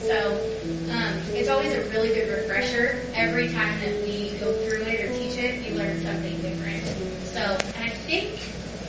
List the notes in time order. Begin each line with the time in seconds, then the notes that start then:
0.00 A3
0.61 E3
1.25 G#3
1.90 A3
2.56 B3
3.18 E3
3.79 G#3
4.40 A3
5.06 B3
5.68 E3
6.97 F#3